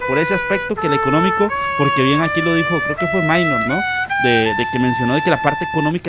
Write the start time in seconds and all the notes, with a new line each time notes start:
0.00 B4
0.76 A4
1.48 C#5
2.21 D5
2.97 E5
3.69 F#5
4.09 G5
4.44 A5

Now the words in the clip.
por ese aspecto que el económico, porque bien aquí lo dijo, creo que fue Minor, ¿no? De, de que mencionó de que la parte económica